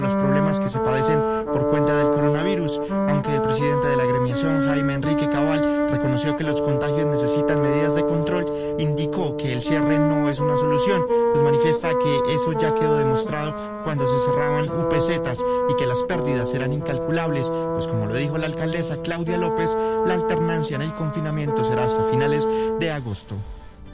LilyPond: \new Staff \with { instrumentName = "bassoon" } { \time 4/4 \tempo 4 = 84 g4 a4 d2 | g8 a8 b4 cis'4 d'4~ | d'4 d2.~ | d4. d'4 b4 ais8~ |
ais8 b4 a4 gis4 b8~ | b8 e4 b4 b,4 e8~ | e2. a4~ | a4 gis4 a2 | }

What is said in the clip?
los problemas que se padecen por cuenta del coronavirus, aunque el presidente de la agremiación, Jaime Enrique Cabal, reconoció que los contagios necesitan medidas de control, indicó que el cierre no es una solución, pues manifiesta que eso ya quedó demostrado cuando se cerraban UPZs y que las pérdidas serán incalculables, pues como lo dijo la alcaldesa Claudia López, la alternancia en el confinamiento será hasta finales de agosto.